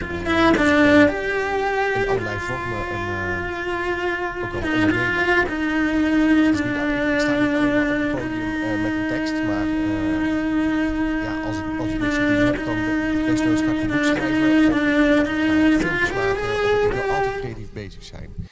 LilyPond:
\new Staff \with { instrumentName = "cello" } { \time 4/4 \tempo 4 = 110 f'8 e'8 d'4 g'2 | f'1~ | f'8 dis'8 f'4 dis'2 | d'2. dis'4~ |
dis'1~ | dis'2 d'4 dis'4~ | dis'4. d'8 dis'4 d'4 | dis'4 f'8 g'8 gis'4 g'4 | }